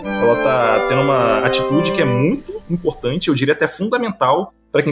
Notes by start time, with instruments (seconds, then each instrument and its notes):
0.00 bassoon G3, horn D4, saxophone B4, violin G5
0.29 bassoon A3, saxophone C5
0.56 bassoon B3, horn G4, saxophone D5, violin F5
1.13 bassoon C4, violin D#5
1.43 saxophone C5
1.71 bassoon G3, violin D5
2.00 saxophone B4